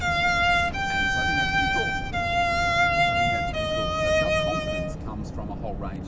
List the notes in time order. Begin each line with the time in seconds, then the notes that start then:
0.00 F5
0.73 G5
2.12 F5
3.53 D#5